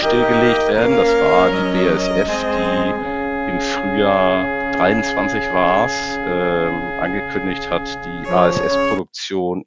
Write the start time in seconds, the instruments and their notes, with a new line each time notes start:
0.00 bassoon D#3, cello A#3, oboe G4, violin D#5
0.73 bassoon A#3, oboe A#4
0.80 cello C#4, violin F5
1.50 bassoon F#3, violin D#5
2.26 bassoon G#3, cello C4, oboe G#4
3.00 bassoon C#3, cello C#4, violin F5
8.24 bassoon F3, violin C#5
8.65 bassoon C#3